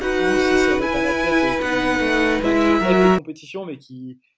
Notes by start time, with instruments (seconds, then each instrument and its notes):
0.00 cello D#4, viola F#4, violin B4 F#5
0.79 cello E4, viola E4, violin G#5
1.61 cello B3, viola D#4, violin F#5
1.99 cello A3
2.42 cello G#3, viola E4, violin E5
2.79 cello F#3, viola F#4, violin A#4